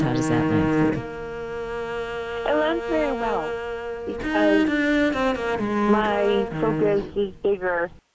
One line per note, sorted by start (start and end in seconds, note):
0.00 0.93 D#3
0.94 4.19 A#3
4.22 4.67 D#4
4.67 5.13 D4
5.13 5.35 C4
5.35 5.58 A#3
5.58 6.05 G#3
6.06 6.51 A#3
6.51 6.98 D#3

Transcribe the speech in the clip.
How does that land for you? It lands very well because my focus is bigger